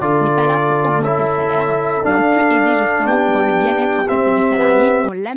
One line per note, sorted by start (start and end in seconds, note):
0.00 1.00 D3
0.00 1.03 F4
0.00 3.06 A4
0.00 1.02 D5
1.00 2.02 C#4
1.00 2.03 E4
1.00 2.05 E5
2.03 4.06 D4
2.03 3.05 D4
2.03 3.06 F5
3.05 4.06 B3
3.05 5.09 G4
3.05 4.08 G5
4.08 4.55 C4
4.08 5.09 C4
4.08 5.09 E5
4.55 5.06 B3